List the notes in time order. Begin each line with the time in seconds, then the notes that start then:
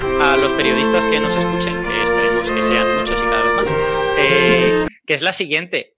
0.00 C4 E4 G4 C5
0.61 A3 A4
1.22 F3 F4
1.82 A#3 A#4 D5
2.45 A3 C5 D#5
3.05 A#3 A#4 D5
3.65 D#3 G4 C5
4.27 F3 F4 A4
4.58 D#4